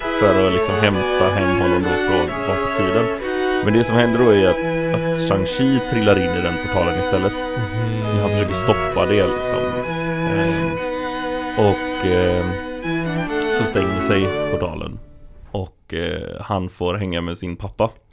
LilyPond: <<
  \new Staff \with { instrumentName = "violin" } { \time 4/4 \tempo 4 = 131 e''4. fis''8 gis''2 | fis''4 e''2 fis''4 | gis''1 | fis''1~ |
fis''4. dis''4 e''4 dis''8~ | dis''4. gis''2 fis''8~ | fis''1 | gis''8 fis''16 g''16 fis''4 e''4 d''4 | }
  \new Staff \with { instrumentName = "violin" } { \time 4/4 b'4 cis''4 d''4 cis''8 b'8 | a'8 b'8 cis''2 b'4~ | b'1~ | b'1~ |
b'2~ b'8 cis''4 b'8~ | b'1~ | b'1~ | b'4 a'4 g'8 fis'4. | }
  \new Staff \with { instrumentName = "viola" } { \time 4/4 gis'4 a'8 gis'8 fis'4 f'4 | fis'4 gis'4 a'4 fis'4 | e'1 | dis'1~ |
dis'4. gis'4 fis'4.~ | fis'4. e'2 dis'8~ | dis'1 | e'8 d'4 b8 cis'4 a4 | }
  \new Staff \with { instrumentName = "cello" } { \time 4/4 e'4 a4 b4 cis'4 | d'4 cis'2 dis'4 | e'2 e2 | b1~ |
b2~ b8 ais4 b8~ | b8 b,4 e2 b8~ | b1 | e4 a4 a,4 d4 | }
>>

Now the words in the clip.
för att liksom hämta hem honom då från bak i tiden Men det som händer då är att, att Shang-Chi trillar in i den portalen istället Mhm. Han försöker stoppa det liksom Ehm, Och ehm, Så stänger sig portalen Och eh, han får hänga med sin pappa